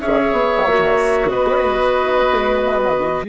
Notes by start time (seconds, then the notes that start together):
0.00 C#4 G#4 C#5 E5
0.32 B3
0.66 A#3 F#4
1.29 B3 B4 D#5